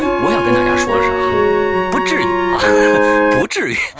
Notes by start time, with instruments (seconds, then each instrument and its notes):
0.00 tuba C#4, clarinet F4, flute C#5, trumpet G#5
0.46 tuba B3
0.86 tuba A#3, clarinet F#4, trumpet A#5
1.31 tuba G#3
1.72 tuba F#3
2.16 clarinet F4
2.59 tuba G#3, clarinet D#4, flute C5, trumpet G#5